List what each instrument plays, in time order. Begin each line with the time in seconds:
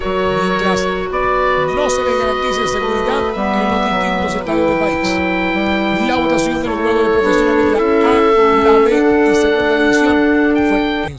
0.00 bassoon F#3, clarinet F#4, viola A#4, oboe C#5
1.09 bassoon B3, viola B4, oboe D5
1.67 oboe D#5
2.79 bassoon A3
3.32 bassoon G3, clarinet B3, oboe E5
3.90 bassoon F#3
4.45 bassoon E3, clarinet E4, oboe G5
5.01 bassoon F#3
5.53 bassoon G3
6.14 bassoon E3
6.65 bassoon A3, viola A4, oboe C#5
7.21 bassoon B3, clarinet D4
7.75 bassoon C#4, clarinet E4, oboe E5
8.35 bassoon A3, clarinet C#4
8.88 bassoon D4, clarinet D4, oboe F#5
10.54 oboe G5